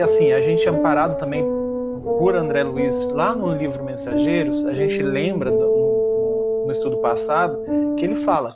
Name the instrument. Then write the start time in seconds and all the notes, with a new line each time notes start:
tuba
0.01 A3
0.70 D4
1.02 C#4
1.33 B3
2.05 A#3
2.75 B3
3.41 C#4
4.11 D4
4.75 G3
5.46 A3
7.67 D4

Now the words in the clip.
assim, a gente é amparado também por André Luiz, lá no livro Mensageiros, a gente lembra do, no, no, no, estudo passado que ele fala